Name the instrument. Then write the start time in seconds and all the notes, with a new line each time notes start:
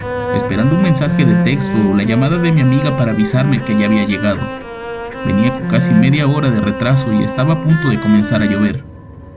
cello
0.01 B3
0.51 C4
1.04 F3
1.51 G3
2.04 A3
2.34 B3
2.56 C4
3.07 G4
3.33 G3
3.59 C4
4.09 D4
4.37 C4
4.61 A#3
5.13 C4
5.61 F3
6.16 C4
7.69 F4
7.94 E4
8.19 D4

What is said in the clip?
esperando un mensaje de texto o la llamada de mi amiga para avisarme que ya había llegado. Venía con casi media hora de retraso y estaba a punto de comenzar a llover.